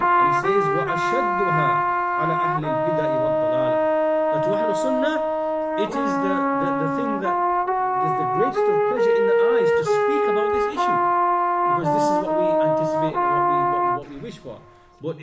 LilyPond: \new Staff \with { instrumentName = "trombone" } { \time 4/4 \tempo 4 = 137 f'4 g'4 f'2~ | f'2 dis'2~ | dis'1~ | dis'4. cis'2~ cis'8~ |
cis'8 f'4 fis'2 gis'8~ | gis'8 ais'2 gis'4.~ | gis'8 f'2~ f'8 d'4 | dis'2 f'2 | }